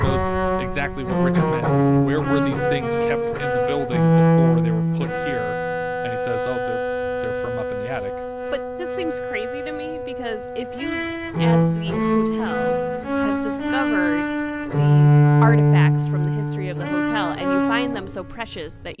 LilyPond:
\new Staff \with { instrumentName = "double bass" } { \time 4/4 \tempo 4 = 107 fis2 f8 dis8 cis4 | cis'8 b8 ais4 b4 e4~ | e4 b2.~ | b1~ |
b2.~ b16 e'8.~ | e'16 e4 a4 b4 cis'8.~ | cis'16 d'2 d4.~ d16~ | d2 d'4 cis'4 | }